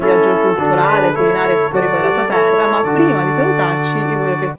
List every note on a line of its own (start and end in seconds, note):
0.00 0.57 A3
0.00 0.57 C#4
0.00 0.55 E4
0.00 0.87 A4
0.55 1.14 D3
0.55 1.14 D4
0.55 0.84 F#4
0.86 1.12 G#4
0.86 1.15 B4
1.12 1.72 A3
1.12 1.71 E4
1.12 4.55 A4
1.12 1.72 C#5
1.72 2.00 F#3
1.72 2.29 F#4
1.72 2.30 D5
2.00 2.29 G3
2.30 2.83 A3
2.30 2.85 E4
2.30 2.84 C#5
2.83 4.55 D3
2.83 4.56 F#4
2.83 4.55 D5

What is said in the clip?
viaggio culturale, culinario e storico della tua terra, ma prima di salutarci io voglio che